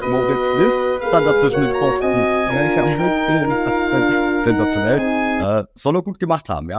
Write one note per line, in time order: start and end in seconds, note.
0.00 1.01 B3
0.00 0.99 F#4
0.00 1.49 B4
0.00 1.00 D#5
1.00 1.28 A#3
1.00 1.48 G#4
1.00 1.49 F5
1.28 1.49 G#3
1.48 1.99 A#3
1.48 2.48 F#4
1.48 2.01 C#5
1.48 1.73 F#5
1.73 1.98 A#5
2.01 2.51 C4
2.01 2.49 D#5
2.01 2.98 G#5
2.49 3.01 D4
2.49 2.96 F4
2.49 4.96 A#4
2.96 3.46 D#4
2.96 3.47 G5
3.02 3.96 D#4
3.46 4.45 F4
3.46 4.48 F5
3.96 4.45 D4
4.46 5.44 D#4
4.46 4.97 D#4
4.46 4.97 F#5
4.96 5.44 C4
4.96 5.44 G#4
4.96 5.44 G#5